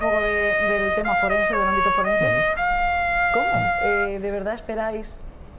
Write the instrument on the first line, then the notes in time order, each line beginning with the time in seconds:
trumpet
0.00 D#5
1.04 F5
1.29 D#5
1.52 C#5
2.04 D#5
2.56 F5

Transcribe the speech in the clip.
poco de- del tema forense o del ámbito forense, ¿cómo eh, de verdad esperáis